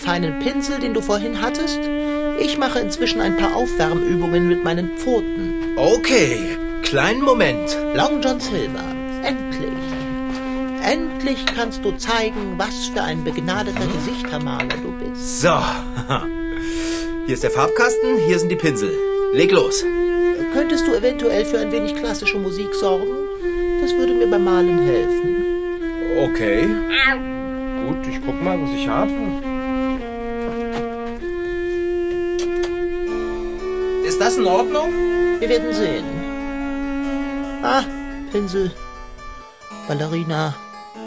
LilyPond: \new Staff \with { instrumentName = "viola" } { \time 4/4 \tempo 4 = 50 cis'4 d'4. e'8 f'4 | e'2 d'4 c'4~ | c'2 b2~ | b4. e'4 a'4 g'8~ |
g'8 f'8 e'8 d'4 g'4 f'8~ | f'4. e'4 c'4 cis'8~ | cis'8 c'8 ais4 f'2 | fis'4 f'8 dis'8 cis'2 | }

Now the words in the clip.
feinen Pinsel, den du vorhin hattest. Ich mache inzwischen ein paar Aufwärmübungen mit meinen Pfoten. Okay, kleinen Moment. Long John Silver, endlich. Endlich kannst du zeigen, was für ein begnadeter hm? Gesichtermaler du bist. So. Hier ist der Farbkasten, hier sind die Pinsel. Leg los. Könntest du eventuell für ein wenig klassische Musik sorgen? Das würde mir beim Malen helfen. Okay. Gut, ich guck mal, was ich habe. Ist das in Ordnung? Wir werden sehen. Ah, Pinsel. Ballerina.